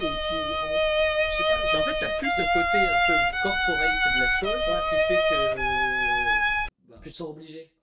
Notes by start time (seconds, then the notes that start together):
0.00 D#5
2.22 F5
3.32 F#5
4.43 D#5
5.57 G#5